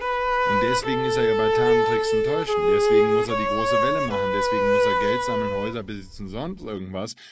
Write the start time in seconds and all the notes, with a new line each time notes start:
0.00 B4
0.83 A4
2.46 G#4
3.28 C#5
4.10 B4